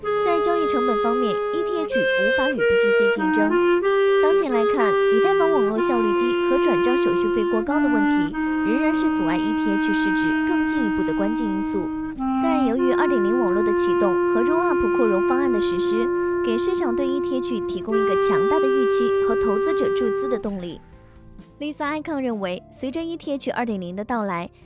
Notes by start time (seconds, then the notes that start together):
0.02 G#4
1.90 C5
2.57 A#4
3.17 D#4
3.49 F4
3.81 G4
4.47 G#4
4.77 G4
5.75 F4
7.66 D4
8.30 D#4
12.15 C4
12.75 F4
17.89 G4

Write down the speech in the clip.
在交易成本方面，ETH 无法与 BTC 竞争。当前来看，以太坊网络效率低和转账手续费过高的问题，仍然是阻碍 ETH 市值更进一步的关键因素。但由于2.0网络的启动和 Rollup 扩容方案的实施，给市场对 ETH 提供一个强大的预期和投资者注资的动力。Lisa Icon 认为，随着 ETH 2.0的到来